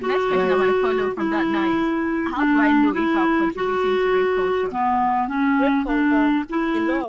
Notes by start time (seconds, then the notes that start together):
0.01 F#4
1.16 E4
2.36 D4
2.93 E4
3.55 F#4
4.71 B3
5.28 C#4
5.85 D4
6.49 E4